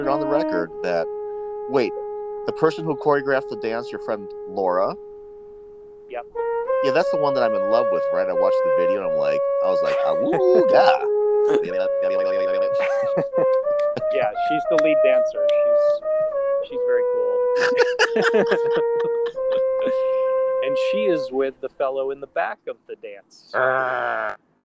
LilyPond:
\new Staff \with { instrumentName = "horn" } { \time 4/4 \tempo 4 = 90 dis'4 gis'2.~ | gis'1~ | gis'4. ais'8 c''8 cis''4.~ | cis''8 c''4 cis''2 c''8~ |
c''8 gis'4 cis''2~ cis''8 | c''8 d''8 dis''8 f''8 dis''4 d''4 | dis''8 cis''8 b'2 ais'4~ | ais'4 c''2. | }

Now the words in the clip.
it on the record that, wait, the person who choreographed the dance, your friend Laura. Yep. Yeah, that's the one that I'm in love with, right? I watched the video, and I'm like, I was like, woo, yeah. yeah, she's the lead dancer. She's she's very cool. and she is with the fellow in the back of the dance, uh,